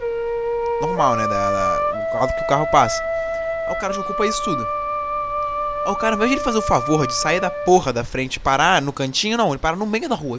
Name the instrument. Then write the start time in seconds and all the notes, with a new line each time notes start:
flute
0.00 A#4
0.96 D5
1.92 E5
3.86 D5